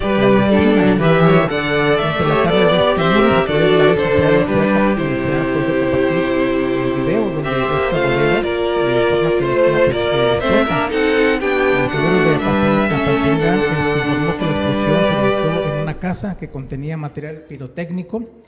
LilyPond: <<
  \new Staff \with { instrumentName = "violin" } { \time 4/4 \tempo 4 = 121 d''2 e''4 fis''4 | e''4 d''4 e''4 d''4 | c''4 b'4 c''2~ | c''2. e''4 |
f''4 d''2 c''4 | d''4 e''4 fis''4 g''4 | fis''4 e''2 fis''4~ | fis''4 d''2. | }
  \new Staff \with { instrumentName = "violin" } { \time 4/4 b'4 a'4 b'8 cis''8 d''4~ | d''8 cis''8 d''4 c''8 ais'8 a'4~ | a'4 g'2.~ | g'2. c''4~ |
c''4 ais'2 c''4 | ais'4 c''8 ais'8 a'4 g'4 | fis'4 b'4 a'2~ | a'4 b'2. | }
  \new Staff \with { instrumentName = "viola" } { \time 4/4 g'4 d'4 g'4 a'4~ | a'8 g'8 a'8 g'4. fis'4 | d'2 e'2~ | e'2. g'4 |
f'1~ | f'4 c'8 d'8 dis'4 d'4~ | d'2 cis'4 d'4~ | d'2 g'2 | }
  \new Staff \with { instrumentName = "cello" } { \time 4/4 g4. fis8 e4 d4 | a4 b4 c'4 d'4 | d4 g4 c2~ | c2. c'8 ais8 |
a4 ais2 a4 | ais4 a8 ais8 c'4 b4 | a4 g4 a4 d4~ | d4 g2. | }
>>